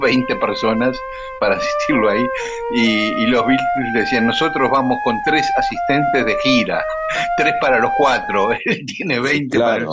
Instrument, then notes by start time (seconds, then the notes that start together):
flute
0.00 C5
1.44 D5
1.90 C5
2.37 A#4
2.84 D#5
3.33 F5
3.80 G5
4.76 G#5
5.24 G5
5.74 F5
6.19 D5
6.69 D#5
7.15 F5
7.64 G5
8.10 G#5